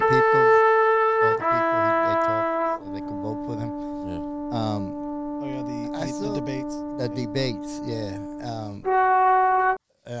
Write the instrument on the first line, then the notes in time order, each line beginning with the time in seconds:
trombone
0.00 A4
1.40 E4
2.79 D4
8.84 F#4